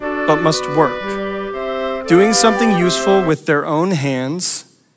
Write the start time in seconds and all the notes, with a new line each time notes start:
0.00 D4 F#4 A4 D5
0.49 B3 B4
1.00 G3 G4
1.52 C4 C5 E5
2.03 A4 D5 F5
2.28 B3 G4
2.55 G5
2.79 C4 C5 E5